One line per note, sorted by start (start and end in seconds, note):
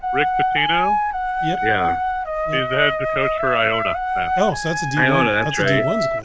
0.00 0.56 F#5
0.56 1.12 G#5
1.12 2.25 F#5
2.25 3.37 D#5
3.37 3.94 E5
3.94 4.51 F#5
4.51 5.63 G#5
5.63 6.20 E5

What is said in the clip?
Rick Pitino, yep. Yeah. Yeah. he's the head coach for Iona now. Oh, so that's a D1. Iona, that's that's right. D1 school.